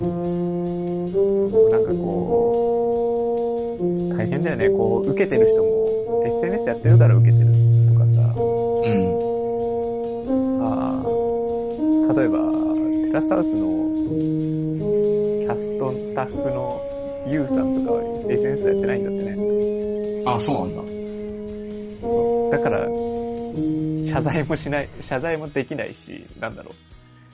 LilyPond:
\new Staff \with { instrumentName = "tuba" } { \time 4/4 \tempo 4 = 79 f4. g8 a8 f8 ais4~ | ais4 f4 g4 a4 | ais4 ais,2 ais4~ | ais4. c'4 ais4 dis'8~ |
dis'2~ dis'8 dis4 gis8~ | gis4. cis'4. c'8 ais8 | gis8 g4 gis2~ gis8~ | gis4 ais2 dis4 | }